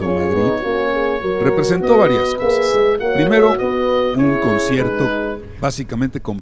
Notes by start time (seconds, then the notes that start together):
0.00 C#4 F4 G#4 C#5
0.33 B3 D#4
0.59 A#3 C#4 F#4
0.92 G#4
1.20 F#3 F#4 A#4
1.80 B3 B4 D#5
2.38 A#3 G#4 E5
2.73 G#3
2.99 A#3 F#4 C#5 F#5
3.31 E5
3.58 B3 B4 D#5
4.17 C#4 E4 G#4 C#5
4.77 G#3 D#4 B4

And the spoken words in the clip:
o Madrid, representó varias cosas. Primero, un concierto básicamente con